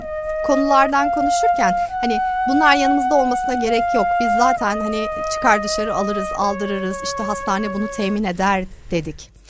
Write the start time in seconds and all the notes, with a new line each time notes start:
0.00 D#5
0.95 F5
1.86 F#5
3.66 F5
4.57 D#5
6.40 C#5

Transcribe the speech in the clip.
konulardan konuşurken hani bunlar yanımızda olmasına gerek yok. Biz zaten hani çıkar dışarı alırız, aldırırız. İşte hastane bunu temin eder dedik.